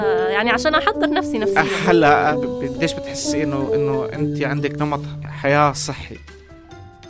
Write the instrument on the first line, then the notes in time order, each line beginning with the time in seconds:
tuba
0.00 A3
0.44 B3
0.71 C#4
0.93 D4
1.40 G3
1.83 A3
2.29 B3
2.76 C#4
3.24 D4
3.66 A3
4.13 D3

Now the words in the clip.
يعني عشان أحضر نفسي نفسيا. هلأ قديش بتحسي إنه إنه انت عندك نمط حياة صحي؟